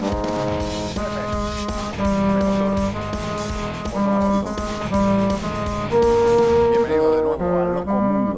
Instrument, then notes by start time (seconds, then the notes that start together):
bassoon
0.00 G#2
0.95 G#3
1.97 G3
2.92 G#3
3.94 G3
4.43 G#3
4.89 G3
5.41 G#3
5.90 A#3
6.86 D#3
7.38 F3
7.85 G3